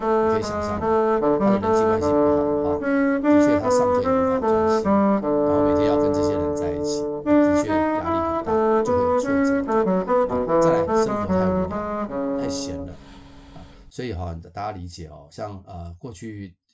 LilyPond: \new Staff \with { instrumentName = "bassoon" } { \time 4/4 \tempo 4 = 149 a4 gis4 a4 d8 g8 | a4 d2 cis'4 | d'4 b4 c'4 a4 | g4 d2.~ |
d2 d'4 dis'4 | e'4 a4 b4 cis'4 | a8 fis8 b8 b,8 e4 a8 gis8 | fis4 gis4 cis2 | }